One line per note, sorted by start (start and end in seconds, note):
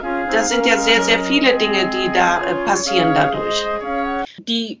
0.00 0.25 C#4
0.00 0.25 F4
0.00 0.49 G#4
0.00 0.94 F5
0.25 0.48 C4
0.25 0.48 D#4
0.48 0.72 A#3
0.48 1.43 C#4
0.48 1.44 A#4
0.75 0.94 G#3
0.94 1.40 F#3
0.94 2.37 D#5
1.40 2.35 G#3
1.40 2.37 C4
1.40 2.85 G#4
2.37 2.84 C#3
2.37 2.84 F4
2.37 2.86 C#5
2.84 3.32 C#4
2.84 4.25 G#4
2.84 3.32 C#5
2.84 3.33 F5
3.32 3.79 G#3
3.32 3.79 C5
3.32 3.81 D#5
3.79 4.25 C#4
3.79 4.25 C#5
3.79 4.04 F5
4.04 4.25 F#5